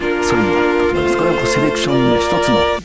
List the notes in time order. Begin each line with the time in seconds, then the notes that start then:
0.00 A#3 D4 F4 A#4
0.92 A3 F4 C5
1.86 A#3 A#4 D5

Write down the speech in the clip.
そういう意味だったと思いますこれはセレクションの、ね、一つの、